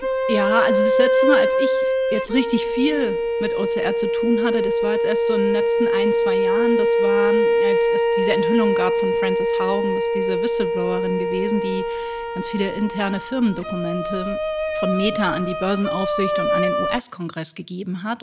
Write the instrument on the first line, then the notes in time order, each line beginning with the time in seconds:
violin
0.00 C5
2.28 A#4
13.63 D#5
15.83 D5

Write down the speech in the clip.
Ja, also das letzte Mal, als ich jetzt richtig viel mit OCR zu tun hatte, das war jetzt erst so in den letzten ein, zwei Jahren. Das war, als es diese Enthüllung gab von Frances Haugen, das ist diese Whistleblowerin gewesen, die ganz viele interne Firmendokumente von Meta an die Börsenaufsicht und an den US-Kongress gegeben hat.